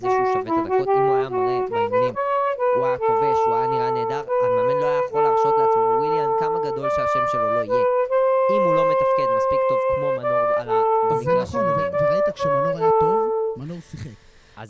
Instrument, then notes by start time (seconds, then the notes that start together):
saxophone
0.01 F#4
0.45 E4
0.66 F#4
0.83 G4
1.27 F#4
1.70 A#4
1.89 B4
2.13 C#5
2.56 B4
2.98 A4
4.26 B4
5.10 A4
6.80 D5
7.66 B4
8.09 C5
10.20 D5
10.65 A4
11.23 B4
11.51 C#5
11.90 D5
12.36 C#5
12.75 A4